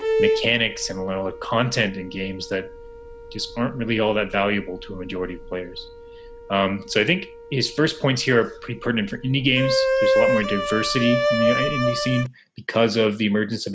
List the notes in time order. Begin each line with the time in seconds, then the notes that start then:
0.00 A4
0.43 A#4
9.55 C5
10.43 D5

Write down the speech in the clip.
mechanics and a lot of content in games that just aren't really all that valuable to a majority of players. Um, so I think his first points here are pretty pertinent for indie games. There's a lot more diversity in the uh, indie scene because of the emergence of